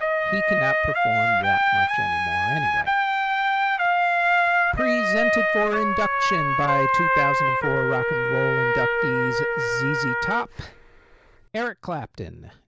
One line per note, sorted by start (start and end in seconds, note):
0.00 0.94 D#5
0.94 1.42 F5
1.43 1.88 G5
1.88 2.83 G#5
2.85 3.78 G5
3.78 4.74 F5
4.76 5.71 D#5
5.72 6.67 C#5
6.67 7.61 C5
7.61 10.47 A#4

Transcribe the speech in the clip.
he cannot perform that much anymore anyway. Presented for induction by 2004 rock and roll inductees ZZ Top, Eric Clapton,